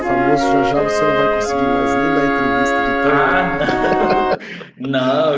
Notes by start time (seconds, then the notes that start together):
0.00 C#4 F4 G#4 F5
0.37 F#4 A#4
0.71 G#3 G#4 C5 D#5
1.43 C#4 C#5 F5
3.64 D#4 F#4 F#5
3.98 C5